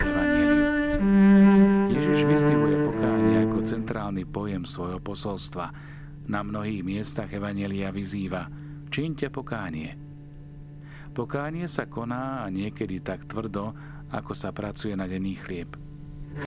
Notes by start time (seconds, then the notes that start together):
0.02 D4
0.99 G3
1.94 D3
2.90 A2
3.87 D3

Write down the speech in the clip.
evanieliu. Ježiš vyzdvihuje pokánie ako centrálny pojem svojho posolstva. Na mnohých miestach evanielia vyzýva Čínte pokánie– Pokánie sa koná a niekedy tak tvrdo, ako sa pracuje na denný chlieb.